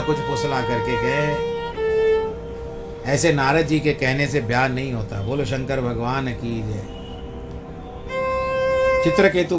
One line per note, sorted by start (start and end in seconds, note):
0.00 1.73 A#4
1.75 2.32 A4
2.32 8.09 A#4
8.09 9.24 C5